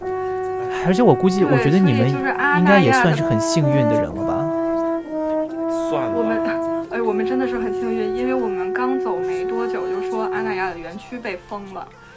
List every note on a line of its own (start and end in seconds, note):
0.01 3.16 F#4
3.16 3.61 E4
3.61 4.08 D4
4.10 5.03 E4
5.04 5.47 D#4
5.47 6.88 E4
6.90 10.75 F#4